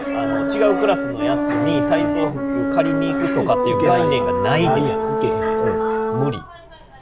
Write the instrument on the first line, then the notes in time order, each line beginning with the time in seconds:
bassoon
0.00 C#4
1.16 D4
2.34 C#4
3.45 B3
4.58 A3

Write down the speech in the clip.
あの違うクラスのやつに体操服借りに行くとかっていう概念がないねやんいけへんうん、無理。